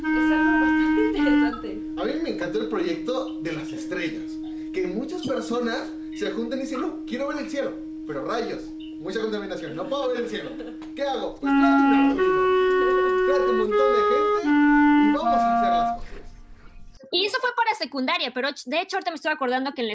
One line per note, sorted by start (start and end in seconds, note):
0.00 1.14 D#4
1.14 1.50 D4
1.50 11.38 D#4
11.42 12.14 C#4
12.14 13.66 F#4
13.68 14.42 G#4
14.42 15.18 D4
15.21 15.97 A#3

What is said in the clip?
Es algo bastante interesante. A mí me encantó el proyecto de las estrellas. Que muchas personas se juntan y dicen, no, quiero ver el cielo. Pero rayos, mucha contaminación, no puedo ver el cielo. ¿Qué hago? Pues tráete un Arduino. Tráete un montón de gente y vamos a hacer las cosas. Y eso fue para secundaria, pero de hecho ahorita me estoy acordando que en la